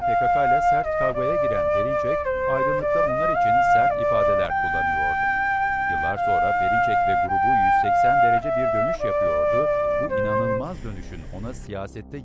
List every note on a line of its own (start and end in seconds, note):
0.00 0.83 F5
0.83 1.11 D#5
1.13 2.24 D5
2.24 2.80 C5
2.81 3.07 D5
3.07 3.34 D#5
3.34 3.90 F5
3.90 4.46 D5
4.48 6.15 G5
6.15 7.27 F5
7.27 7.84 G5
7.84 8.40 F5
8.41 8.97 E5
8.99 10.09 D5
10.09 10.65 C5